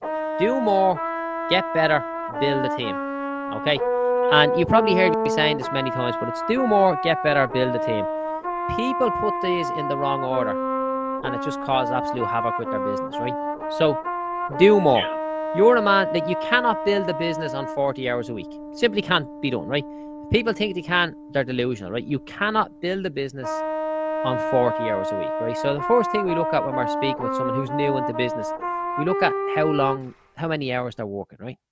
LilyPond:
\new Staff \with { instrumentName = "trombone" } { \time 4/4 \tempo 4 = 64 dis'4 e'4. d'8 cis'4 | b4 a4 e'4 fis'4 | dis'4 f'2 c'4 | cis'8 d'8 f'8 c'8 d'8 dis'8 f'8 d'8 |
dis'2. d'4~ | d'1~ | d'4 dis'2~ dis'8 f'8 | dis'8 d'8 c'8 d'8 dis'8 f'8 g'4 | }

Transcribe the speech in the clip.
do more, get better, build a team. Okay. And you probably heard me saying this many times, but it's do more, get better, build a team. People put these in the wrong order and it just causes absolute havoc with their business, right? So do more. Yeah. You're a man that you cannot build a business on 40 hours a week. Simply can't be done, right? If people think they can, they're delusional, right? You cannot build a business on 40 hours a week, right? So the first thing we look at when we're speaking with someone who's new into business, we look at how long, how many hours they're working, right?